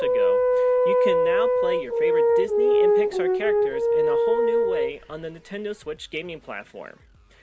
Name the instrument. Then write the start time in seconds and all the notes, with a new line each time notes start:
horn
0.00 B4
1.88 A#4
2.47 G#4
3.12 F#4
3.40 G#4
3.71 A#4